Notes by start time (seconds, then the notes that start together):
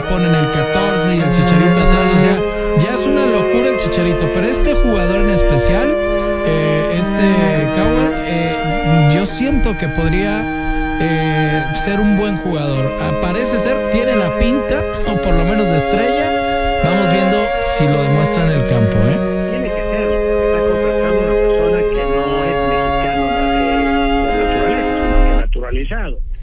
0.00 D#3 A#4 D#5 F#5
1.19 F3 G#4 C#5 F5
1.78 F#3
2.35 G#3 C5 D#5
2.91 F#4
3.49 A3
3.82 F4
4.64 A#3 A#4 D5
5.80 G#3
6.93 G3 D#4 D#5
7.56 D#3
8.10 A#3 F5
8.68 D4
9.26 D#3 D#4 G5
12.73 G#3 C5 D#5
13.89 G#4
15.02 C#4 C#5 F5
16.78 C4
17.34 A#3 A#4
17.90 G#3
18.50 F#3 D#5
19.65 G#3 G#4 C5
21.94 C#3 C#5 F5
23.11 C#4 G#4
24.28 C4 D#4